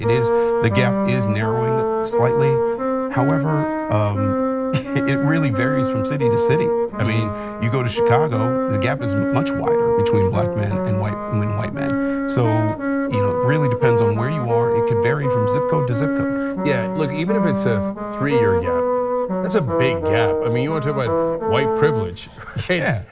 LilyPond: \new Staff \with { instrumentName = "bassoon" } { \time 4/4 \tempo 4 = 87 ais4 g4 a4 ais4 | c'8 cis'8 dis'4 c'4 cis'4 | c'4 ais4 gis4. ais8 | c'4 cis'4 ais4 f8 fis8 |
gis4 cis'4 dis'8 cis'8 b4 | ais8 gis8 ais4 b4 cis'4 | fis4 g4 gis8 ais8 b4 | fis8 e8 dis4 gis8 e8 a4 | }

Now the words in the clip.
It is the gap is narrowing slightly, However, um, it really varies from city to city. I mean, Mm-hmm. you go to Chicago, the gap is much wider between black men and white and white men. So you know, it really depends on where you are. It could vary from zip code to zip code. Yeah, look, even if it's a three-year gap, that's a big gap. I mean, you want to talk about white privilege, right? Yeah.